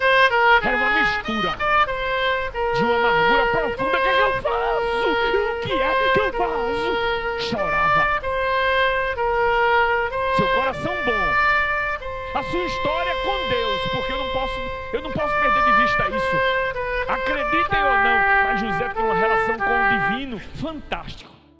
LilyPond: \new Staff \with { instrumentName = "oboe" } { \time 4/4 \tempo 4 = 95 c''8 ais'8 gis'4 dis''8 d''8 c''4 | ais'2 c''4 ais'4~ | ais'4 c''4 ais'2 | d''4 c''4. ais'4. |
c''4 d''2 c''4~ | c''1 | d''4. c''4 b'8 c''8 d''8 | g'2 a'4 g'4 | }